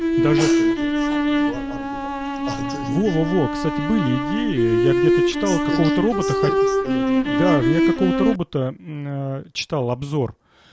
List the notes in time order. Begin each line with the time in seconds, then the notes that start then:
0.00 E4
0.76 D4
1.52 C#4
3.04 D4
4.56 F4
5.33 D4
6.11 G4
6.85 C4
7.25 D4
7.61 E4
7.96 C4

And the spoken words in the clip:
Даже... Два Arduino. Во-во-во, кстати, были идеи. Я где-то читал какого-то робота. Хот... Да, я какого-то робота э, читал обзор.